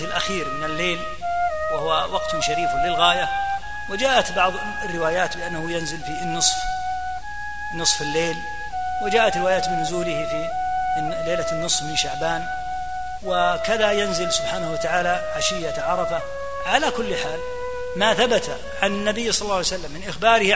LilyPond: \new Staff \with { instrumentName = "flute" } { \time 4/4 \tempo 4 = 100 dis''2 f''8 dis''8 cis''8 dis''8 | f''4 g''4 gis''2~ | gis''2 fis''2 | gis''2~ gis''8 fis''4 g''16 fis''16~ |
fis''8 e''4 fis''4 e''4 fis''8~ | fis''2 dis''8 e''4.~ | e''4 dis''4 e''4 cis''4 | b'2. cis''4 | }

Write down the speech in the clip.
الأخير من الليل وهو وقت شريف للغاية. وجاءت بعض الروايات بأنه ينزل في النصف نصف الليل. وجاءت روايات بنزوله في ليلة النصف من شعبان. وكذا ينزل سبحانه وتعالى عشية عرفة. على كل حال ما ثبت عن النبي صلى الله عليه وسلم من إخباره